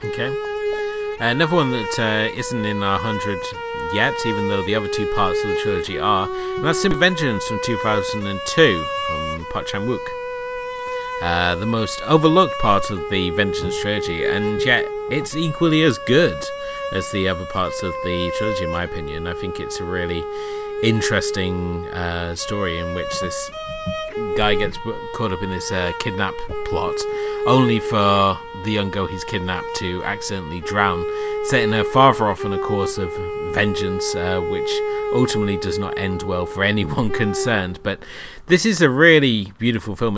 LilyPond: \new Staff \with { instrumentName = "violin" } { \time 4/4 \tempo 4 = 51 gis'4 ais'4 b'4 ais'4 | gis'4 fis'4 b'4 cis''4 | b'2 cis''4 gis'4~ | gis'4 cis''2 c''4 |
gis'2. cis''4 | dis''8 gis'8 ais'4. gis'4. | ais'2 gis'4. g'8 | gis'2.~ gis'8 g'8 | }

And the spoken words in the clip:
Okay. Uh, another one that uh, not in our hundred yet, even though the other two parts of the trilogy are, and that's Sin Vengeance from 2002 from Park Chan Wook. Uh, the most overlooked part of the Vengeance trilogy, and yet it's equally as good as the other parts of the trilogy, in my opinion. I think it's a really interesting uh, story in which this guy gets caught up in this uh, kidnap plot, only for the young girl he's kidnapped to accidentally drown, setting her father off on a course of vengeance, uh, which ultimately does not end well for anyone concerned. But this is a really beautiful film.